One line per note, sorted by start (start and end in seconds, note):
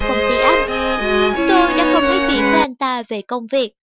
0.00 0.33 G#3
0.00 0.98 G#4
0.00 0.67 C5
0.00 0.67 D#5
0.34 0.67 A#3
0.67 0.99 C4
0.67 1.34 D#5
0.67 2.00 G#5
0.99 1.32 G#3
0.99 1.33 F#4
1.34 1.65 C#4
1.34 1.68 E4
1.34 2.34 C#5
1.65 1.98 B3
1.65 1.99 D#4
1.99 2.32 A#3
1.99 2.64 C#4
1.99 2.64 F#5
2.32 2.64 G#3
2.32 2.64 B4